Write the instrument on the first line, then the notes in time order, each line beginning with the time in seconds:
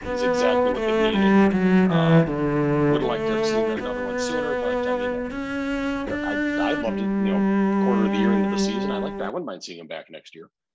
cello
0.05 B3
0.75 A3
1.13 G3
1.52 F#3
1.90 E3
2.26 D3
3.01 A3
3.79 B3
5.31 C#4
6.10 D4
6.85 G3